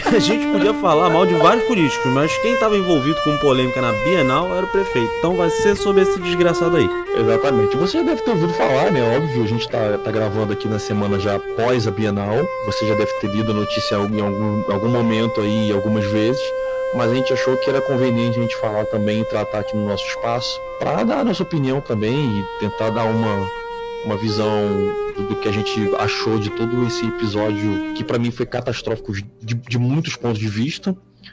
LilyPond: \new Staff \with { instrumentName = "violin" } { \time 4/4 \tempo 4 = 68 d'4 a'4 ais'8 c''8 d''4 | c''4 ais'4 a'8 g'8 f'4 | g'4 a'2 g'4~ | g'2 c''4 d''4 |
c''1~ | c''1~ | c''4 ais'2~ ais'8 gis'8~ | gis'8 g'4. f'4 dis'4 | }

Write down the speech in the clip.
a gente podia falar mal de vários políticos, mas quem estava envolvido com polêmica na Bienal era o prefeito. Então vai ser sobre esse desgraçado aí. Exatamente. Você já deve ter ouvido falar, né? Óbvio, a gente tá, tá gravando aqui na semana já após a Bienal. Você já deve ter lido a notícia em algum, algum momento aí, algumas vezes mas a gente achou que era conveniente a gente falar também e tratar aqui no nosso espaço para dar a nossa opinião também e tentar dar uma, uma visão do, que a gente achou de todo esse episódio que para mim foi catastrófico de, de, muitos pontos de vista